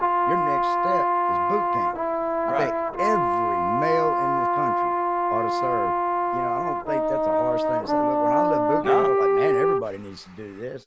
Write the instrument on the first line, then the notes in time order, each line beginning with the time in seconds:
trombone
0.00 F4
1.94 E4
2.93 F4
6.85 D#4
7.86 D4
8.84 G4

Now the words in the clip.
your next step is boot camp. Right. I think every male in this country ought to serve. You know, I don't think that's a harsh thing to say. Look, when I lived boot camp, no. I was like, man, everybody needs to do this.